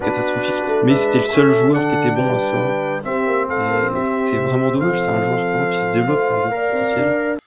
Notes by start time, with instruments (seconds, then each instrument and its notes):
0.00 tuba B3, trombone D4, horn F#4, trumpet B4
0.66 tuba A3
0.85 tuba G#3, horn B4, trumpet E5
1.31 tuba A3, trombone C#4, horn A4
1.72 tuba D3, trombone D4, trumpet F#5
2.15 tuba G3, horn B4, trumpet G5
3.03 trombone C4, tuba C4, horn G4, trumpet E5
3.26 tuba A#3
3.47 tuba A3, horn A4, trumpet F5
3.69 tuba A#3
3.92 tuba C4, horn G4, trumpet E5
4.36 tuba C3
4.79 tuba F3, horn A4, trumpet F5
6.07 tuba A3, trombone F4, horn C5
6.48 tuba A#3, trombone A#4, horn D5
6.72 tuba C4
6.95 tuba D4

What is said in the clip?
catastrophique. Mais c'était le seul joueur qui était bon à Serein. Et c'est vraiment dommage. C'est un joueur qui se développe, qui a un bon potentiel.